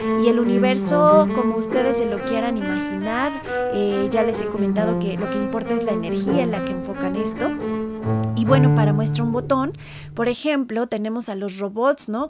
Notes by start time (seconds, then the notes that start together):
0.00 A3
0.43 G3
0.85 F3
1.08 G3
1.28 A3
1.74 A#3
2.19 C4
2.60 D4
3.01 D#4
3.46 B3
3.90 C4
4.11 A#3
4.35 G#3
4.56 G3
4.77 F3
5.22 C4
5.65 A#3
5.85 A3
6.06 G3
6.30 F3
6.52 C4
6.94 C#4
7.14 A3
7.37 D4
7.62 A3
8.04 A2
8.47 D3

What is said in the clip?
Y el universo, como ustedes se lo quieran imaginar, eh, ya les he comentado que lo que importa es la energía en la que enfocan esto. Y bueno, para muestra un botón, por ejemplo, tenemos a los robots, ¿no?